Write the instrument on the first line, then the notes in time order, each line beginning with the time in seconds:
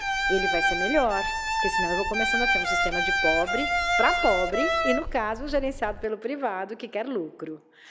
violin
0.00 G5
1.10 A5
2.13 G5
2.64 F5
2.91 G5
3.46 F5
4.52 E5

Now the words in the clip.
ele vai ser melhor, porque senão eu vou começando a ter um sistema de pobre para pobre, e no caso, gerenciado pelo privado, que quer lucro.